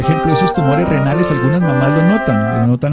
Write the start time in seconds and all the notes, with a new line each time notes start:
0.00 C4 G4 D#5 G5
0.26 A#3 D5
0.53 A3 C4 C5 F5
0.79 G3 A#4 D#5
1.06 F3 F4 A4 D5
1.33 C5
1.59 B3 D4 G4 D5
2.12 C4 E5
2.41 B3